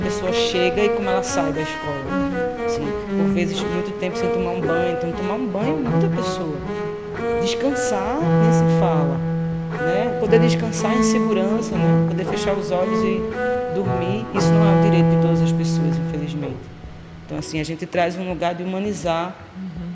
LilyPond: \new Staff \with { instrumentName = "double bass" } { \time 4/4 \tempo 4 = 117 gis8 ais8 b8 ais8 b8 cis'8 dis'4 | cis'8 b8 ais8 gis8 g4 gis4 | ais4 b4 gis4 dis8 e8 | fis4 gis4 ais4 b4 |
e2. b4 | e4 a2 e4 | gis4 a4 b4 b,4 | e1 | }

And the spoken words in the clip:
a pessoa chega e como ela sai da escola. Uhum. Sim, por vezes muito tempo sem tomar um banho, então tomar um banho muda a pessoa. Descansar nesse fala, né? Poder descansar em segurança, né? Poder fechar os olhos e dormir, isso não é o direito de todas as pessoas, infelizmente. Então, assim, a gente traz um lugar de humanizar uhum.